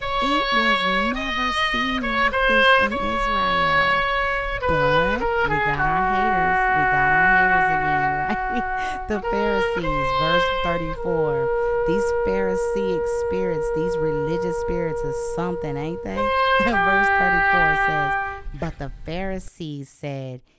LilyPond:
\new Staff \with { instrumentName = "oboe" } { \time 4/4 \tempo 4 = 104 cis''2 dis''4. cis''8 | c''4 cis''2. | b'4 ais'8 gis'8 fis'2~ | fis'1 |
ais'4 c''2 ais'4~ | ais'1~ | ais'1 | c''4 g'2. | }